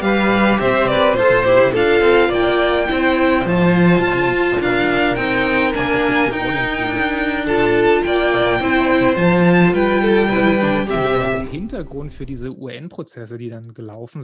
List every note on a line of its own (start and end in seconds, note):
0.00 0.58 G3
0.00 1.14 G4
0.00 0.60 B4
0.00 0.58 F5
0.59 1.16 C4
0.59 0.89 C5
0.59 0.88 E5
0.88 1.18 B4
0.88 1.13 D5
1.13 1.45 F4
1.13 1.44 A4
1.13 1.70 C5
1.13 1.72 C5
1.44 1.74 E4
1.44 1.73 G4
1.72 2.01 D4
1.72 2.86 F4
1.72 2.28 A4
1.72 2.32 F5
2.01 2.29 C4
2.28 2.86 A#3
2.28 2.85 D5
2.28 3.47 G5
2.86 3.45 C4
2.86 3.43 E4
2.86 4.60 C5
3.45 3.99 F3
3.45 5.15 F4
3.45 4.61 A5
3.99 4.56 F4
4.60 5.16 D4
4.60 7.45 A#4
4.60 5.15 F5
5.15 5.74 C4
5.15 5.72 D#4
5.15 5.72 G5
5.73 6.32 A#3
5.73 6.30 D4
5.73 6.31 G#5
6.30 7.45 D#4
6.30 6.87 D#4
6.30 7.45 G5
6.87 8.01 D4
7.45 8.60 F4
7.45 8.02 A4
7.45 8.02 A5
8.02 8.59 A#3
8.02 8.60 D5
8.02 9.16 G5
8.59 9.16 C4
8.59 9.15 E4
8.59 9.73 C5
9.15 9.72 F3
9.15 10.29 F4
9.15 9.73 A5
9.72 10.87 G3
9.72 10.02 B4
9.72 10.88 G5
10.02 10.29 A4
10.29 10.60 E4
10.29 10.85 B4
10.60 10.86 D4
10.85 11.45 C3
10.85 11.43 C4
10.85 11.42 G4
10.85 11.46 E5